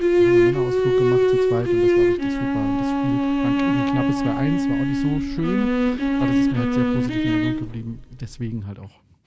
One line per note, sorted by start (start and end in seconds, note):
0.00 0.53 F4
0.53 1.62 F#4
1.65 2.18 F4
2.18 5.43 C#4
5.43 5.97 B3
5.99 6.53 C#4
6.55 7.08 B3
7.08 7.63 D#4